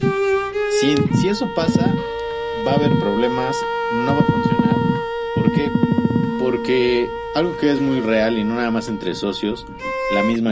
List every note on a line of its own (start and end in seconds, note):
0.00 0.52 G4
0.52 1.07 G#4
1.09 9.79 A#4
9.79 10.34 C5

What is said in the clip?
Si, si eso pasa, va a haber problemas, no va a funcionar. ¿Por qué? Porque algo que es muy real y no nada más entre socios, la misma